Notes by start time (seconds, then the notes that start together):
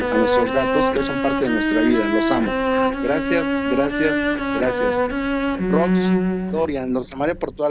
0.00 B3
0.47 C4
0.96 C#4
1.45 D#4
1.92 E4
2.46 C4
2.93 C#4
3.89 D4
4.38 C#4
4.63 B3
5.10 C#4
5.58 F#3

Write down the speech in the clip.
a nuestros gatos, que hoy son parte de nuestra vida. Los amo. Gracias, gracias, gracias. Rox, Dorian, los amaré por toda